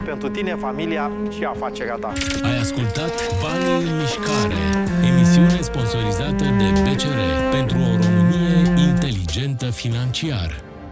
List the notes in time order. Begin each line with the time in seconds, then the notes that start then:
0.00 G#3
2.09 C#4
2.81 A#3
3.48 C4
3.84 A#3
4.16 G#3
4.53 G3
4.88 F3
5.58 A#3
6.25 G3
6.96 C4
7.69 F3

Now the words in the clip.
pentru tine, familia și afacerea ta. Ai ascultat Banii în mișcare, emisiune sponsorizată de BCR pentru o Românie inteligentă financiar.